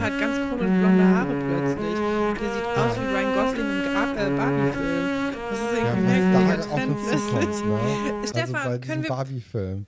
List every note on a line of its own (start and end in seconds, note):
0.00 0.57 C#4
0.60 1.19 F#3
1.19 1.76 C#3
1.76 2.36 G#3
2.37 2.95 A#3
2.95 3.55 C4
3.56 4.16 C#4
4.17 4.73 C#3
4.73 5.33 C#4
5.33 5.92 A#3
5.92 6.52 F#3
6.55 8.32 G#3